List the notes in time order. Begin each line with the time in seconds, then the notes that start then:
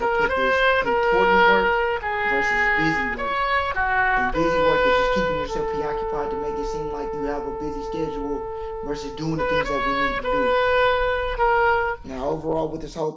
0.00 A#4
0.28 C5
0.84 A#4
2.02 G#4
3.17 C#5
3.74 F#4
4.33 B4
5.48 A4
9.36 B4
9.64 C#5
10.23 B4
11.37 A#4